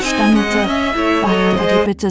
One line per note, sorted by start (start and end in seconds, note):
0.00 0.31 C4
0.00 0.31 D#4
0.00 0.95 D#5
0.00 0.35 G#5
0.31 0.64 G#3
0.31 0.46 C#4
0.31 0.66 F#5
0.49 0.65 C4
0.64 0.95 C#4
0.64 0.94 C#4
0.64 1.26 E5
0.94 1.26 A3
0.94 1.25 E4
0.94 1.55 C#5
1.25 1.57 F#3
1.25 1.56 A4
1.25 1.86 D#5
1.55 1.86 G#3
1.55 1.86 G#4
1.55 1.86 C5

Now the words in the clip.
stammelte, wagte er die Bitte,